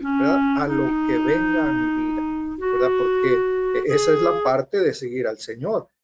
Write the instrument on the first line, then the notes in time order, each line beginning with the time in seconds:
clarinet
0.00 C#4
0.65 D#4
2.57 F#4
3.86 G#4